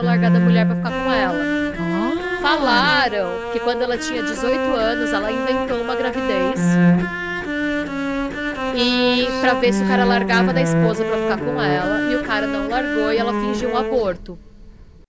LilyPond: \new Staff \with { instrumentName = "cello" } { \time 4/4 \tempo 4 = 137 f2 c'4 d'4 | e'4 f'8 e'8 d'8 c'8 ais4~ | ais4 dis'8 d'8 c'4 d'4 | c'4 ais4 c'4 f4 |
f'4 d'4 cis'4 d'8 c'8 | b4 c'4 g4. fis8 | e4 a4 d4 d'4 | cis'4 d'4 gis4 a4 | }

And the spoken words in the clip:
largar da mulher pra ficar com ela. Ah. Falaram que quando ela tinha 18 anos, ela inventou uma gravidez. E pra ver se o cara largava da esposa pra ficar com ela, e o cara não largou e ela fingiu um aborto.